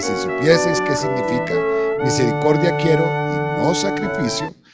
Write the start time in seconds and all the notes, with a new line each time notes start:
0.00 A#3 C#4 F#4 F#5
0.28 E5
0.50 B3 D4 D5
0.74 F#3
0.99 G3 B4 E5
1.23 E3
1.48 A3 C#4 A4
1.97 D3 D4 F#5
3.53 D4
4.00 C#4 E4
4.26 G5
4.39 A5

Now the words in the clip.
si supieseis qué significa misericordia quiero y no sacrificio,